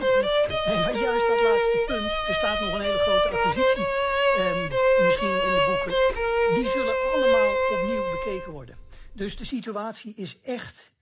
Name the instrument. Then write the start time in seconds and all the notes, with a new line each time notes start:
violin
0.00 C5
0.23 D5
0.49 D#5
0.93 A#4
1.87 D#5
2.83 D5
3.31 A#4
3.55 C5
3.75 C#5
4.71 C5
5.16 C#5
5.89 C5
6.15 A#4
6.62 C5